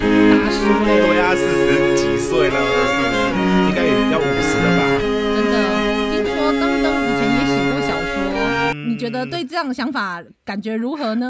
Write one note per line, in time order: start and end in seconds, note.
0.00 0.42 G#2
0.00 0.41 C4
0.00 0.41 D#4
0.00 0.60 G#4
0.41 1.24 G#3
0.41 0.81 C#4
0.41 0.59 F4
0.59 0.80 G4
0.59 0.84 A#4
0.81 1.23 D#4
0.81 2.49 G#4
0.81 1.22 C5
1.22 2.49 C#3
1.22 2.28 F4
1.22 2.27 C#5
2.28 2.48 F#4
2.28 2.50 D#5
2.49 2.71 C#4
2.49 2.89 G#4
2.49 3.11 C#5
2.49 3.34 F5
2.72 2.93 C4
2.89 3.10 A#3
2.89 3.72 C#4
3.10 3.31 G#3
3.10 3.31 C5
3.31 3.75 F#3
3.31 3.73 A#4
3.31 4.19 D#5
3.73 4.15 G#3
3.73 4.15 C4
3.73 8.32 G#4
4.15 4.36 C#3
4.15 5.01 C#4
4.15 4.98 F5
4.39 4.59 D#3
4.59 4.79 F3
4.79 4.99 C#3
4.98 6.24 G#3
4.98 6.26 C4
4.98 6.23 D#5
6.25 8.73 C#4
6.25 7.06 C#4
6.25 8.33 F5
7.06 7.89 C#3
7.91 8.31 C#4
8.31 8.73 A#3
8.31 8.73 A#4
8.31 8.73 G5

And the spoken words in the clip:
大叔嘞！对啊，四十几岁了，是不是？应该也要五十了吧？真的，听说登登以前也写过小说，嗯，你觉得对这样的想法感觉如何呢？